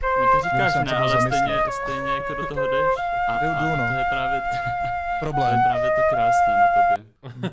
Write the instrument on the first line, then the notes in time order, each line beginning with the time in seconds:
flute
0.02 C5
0.42 F5
0.87 D#5
1.30 F5
1.47 D#5
1.67 C#5
2.55 C5
2.95 F5
5.30 F#5
5.72 D#5
6.13 F5